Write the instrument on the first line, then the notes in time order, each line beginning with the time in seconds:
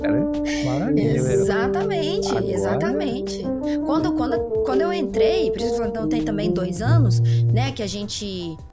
tuba
0.00 D4
0.84 D3
1.28 G3
3.43 C4
3.61 D4
3.81 D#4
4.29 A#3
4.49 A3
4.70 G3
5.14 A3
5.59 A#3
5.99 D#3
6.41 F3
6.83 A#2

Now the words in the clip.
Era marolinha. Exatamente, agora... exatamente. Quando, quando, quando eu entrei, por isso então tem também dois anos, né, que a gente